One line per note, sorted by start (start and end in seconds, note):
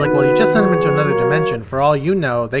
0.00 0.54 D#3
0.00 1.05 B3
0.00 0.55 F#4
0.00 0.55 B4
0.54 1.04 F3
0.54 1.06 G#4
0.54 1.60 C#5
1.04 1.56 F#3
1.04 1.60 A#3
1.04 1.58 F#4